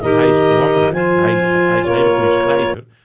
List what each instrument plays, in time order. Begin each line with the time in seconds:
0.00 tuba D#3, clarinet G4 D#5, saxophone A#4
0.89 tuba F3, clarinet F4 G#5, saxophone C5
1.84 tuba A#3, saxophone A#4, clarinet C#5